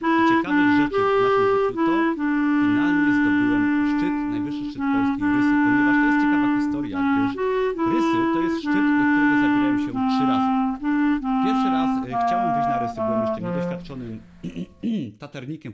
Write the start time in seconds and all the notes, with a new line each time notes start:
0.01 E4
0.46 D4
0.90 G4
1.73 E4
2.15 D4
4.75 C#4
5.17 D4
6.89 C#4
7.34 F#4
7.74 E4
8.62 D4
9.91 C4
10.80 D4
11.20 C4
12.09 A#3
12.94 A3
13.37 F3